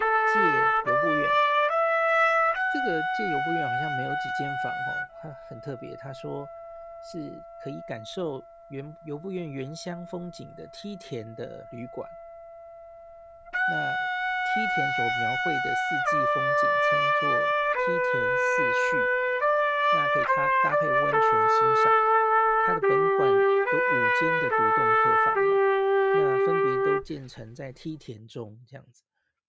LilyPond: \new Staff \with { instrumentName = "trumpet" } { \time 4/4 \tempo 4 = 71 a'4 d''4 e''4 fis''4~ | fis''2 e''2~ | e''1~ | e''1 |
fis''2. d''4~ | d''4 b'2 d''4 | c''8 d''8 a'2 g'4 | b'4 a'4 g'2 | }